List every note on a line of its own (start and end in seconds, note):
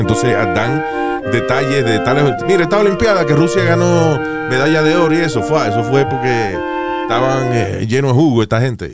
0.00 0.59 D4
0.00 0.59 F4
0.00 1.19 A#4
0.00 0.62 F5
0.62 0.92 D#4
0.62 0.91 D#4
0.62 1.20 G5
0.91 1.21 D4
0.91 1.20 F4
1.19 1.49 C4
1.19 1.78 G4
1.19 2.37 C5
1.19 1.80 D#5
1.49 1.78 A#3
1.78 2.06 A3
1.78 2.36 C4
1.78 2.71 F5
2.06 2.36 G3
2.37 2.96 F3
2.37 4.12 F4
2.37 2.67 A#4
2.67 2.96 A4
2.67 2.97 D#5
2.96 3.55 A#3
2.96 6.49 A#4
2.96 4.13 D5
3.55 4.14 A#2
4.12 4.72 D#3
4.12 5.30 D#4
4.12 5.31 G5
4.72 5.31 D#4
5.31 5.94 A#3
5.31 5.90 D4
5.31 5.91 F5
5.91 7.09 D#4
5.91 6.51 D#4
5.91 6.50 G5
6.50 7.67 F4
6.50 7.08 C5
6.50 7.08 A5
7.08 7.67 D4
7.08 7.67 B4
7.08 7.37 G5
7.39 7.67 F5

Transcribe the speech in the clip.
Entonces ah, dan detalles de tales. Mire, esta Olimpiada que Rusia ganó medalla de oro y eso fue, eso fue porque estaban eh, llenos de jugo esta gente.